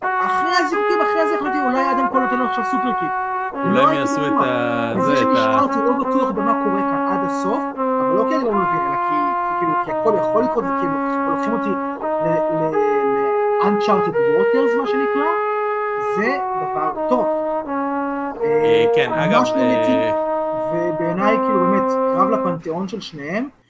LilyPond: \new Staff \with { instrumentName = "trombone" } { \time 4/4 \tempo 4 = 85 fis'4 gis'4 fis'8 f'8 fis'4~ | fis'4 cis'2 c'4 | cis'8 c'8 cis'2 c'4 | f'2 dis'4 cis'4~ |
cis'4 dis'4 gis'2 | ais'4 gis'2 fis'4 | dis'4 cis'4 ais4 dis'4~ | dis'2 c'2 | }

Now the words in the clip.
אחרי הזיקוקים, אחרי זה החלטתי, אולי אדם קול נותן לו עכשיו סופר קיק. אולי לא הם יעשו את. ה... מזה זה, את ה... שנשארתי לא בטוח במה קורה כאן עד הסוף, אבל לא כי אני לא מבין, אלא כי, כי, כאילו, כי הכל יכול לקרות וכי הם לוקחים אותי ל-uncharted waters מה שנקרא, זה דבר טוב. אה, כן, ממש אגב, נהניתי, אה, ובעיניי כאילו באמת קרב לפנתיאון של שניהם,